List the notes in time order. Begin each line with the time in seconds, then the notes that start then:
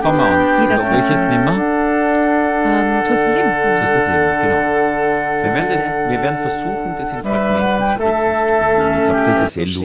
0.00 B3 D4 G4 G5
0.77 A3 C#4 A4
1.54 D4 F#5
3.03 D3
7.22 G3 B4 E5
7.59 F#5
7.79 G5
7.96 A3 A4 E5
8.75 C#4
9.11 G4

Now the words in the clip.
fangen wir an. Welches nehmen wir? Ähm, so ist das Leben. Mhm. So ist das Leben, genau. Wir werden, das, wir werden versuchen, das in Fragmenten zu rekonstruieren. Ich glaube, das, das, ist so eh schön.